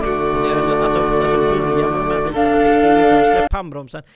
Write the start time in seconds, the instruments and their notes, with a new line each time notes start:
0.00 cello D3, viola A3, violin F#4, flute D5
2.31 viola D4, cello D4, violin A4, flute F5